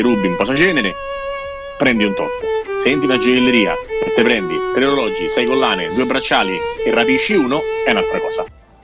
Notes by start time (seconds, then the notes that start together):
0.00 B4
0.49 C#5
1.94 B4
2.41 A4
2.66 G4
2.90 F#4
3.36 B4
3.88 A4
4.37 F#4
4.83 A4
6.30 A#4
6.77 A4
7.29 G4
7.50 A4